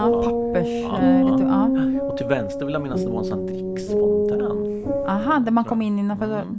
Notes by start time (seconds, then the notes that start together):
0.00 A#3
0.99 C4
1.92 C#4
2.93 F#3
3.87 G#3
4.85 C#4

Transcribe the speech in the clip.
Ja, Ja. pappers... Ja, eh, ja. Lite, ja. Och till vänster vill jag minnas att det var en sån dricksfontän. Aha, där man kom in innanför Mm.